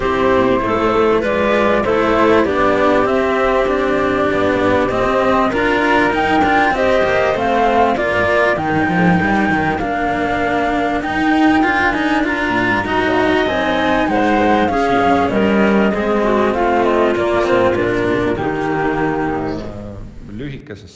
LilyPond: <<
  \new Staff \with { instrumentName = "flute" } { \time 4/4 \tempo 4 = 98 c''2 d''4 c''4 | d''4 e''4 d''2 | dis''4 ais''4 g''4 dis''4 | f''4 d''4 g''2 |
f''2 g''4. gis''8 | ais''2 gis''4 fis''4 | f''4 dis''2 f''8 dis''8 | d''8 c''8 ais'4 g'2 | }
  \new Staff \with { instrumentName = "clarinet" } { \time 4/4 g'4 a'4 b'4 a'4 | g'1~ | g'4 ais'2 c''4~ | c''4 ais'2.~ |
ais'1~ | ais'4 dis''2 c''4 | gis'4 ais'4 gis'8 fis'8 f'4~ | f'2 dis'2 | }
  \new Staff \with { instrumentName = "cello" } { \time 4/4 e'2 f'4 e'4 | d'4 c'4 d'2 | c'4 f'4 dis'8 f'8 g'4 | c'4 f'4 dis'2 |
d'2 dis'4 f'8 dis'8 | f'4 fis'4 dis'2 | cis'2 c'2 | ais8 c'8 d'4 ais2 | }
  \new Staff \with { instrumentName = "cello" } { \time 4/4 c'4 a4 gis4 a4 | b4 c'2 b4 | c'4 d'4 dis'8 d'8 c'8 ais8 | a4 ais4 dis8 f8 g8 dis8 |
ais2 dis'4 d'4~ | d'4 dis'4 c'4 gis4 | cis'4 g4 gis4 a4 | ais4 ais,4 dis2 | }
>>